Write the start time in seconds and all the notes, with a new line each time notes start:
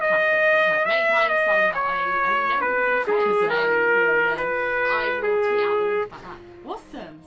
0.00 D#5
0.85 E5
1.28 D#5
1.74 C#5
2.60 B4
3.07 G#4
3.49 A#4
4.36 B4
5.22 G#4